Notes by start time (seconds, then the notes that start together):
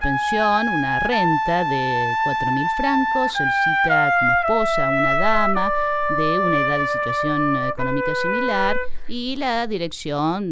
0.00 G#5
1.10 A5
3.33 G5
3.89 F5
4.43 E5
5.55 D5
7.77 B4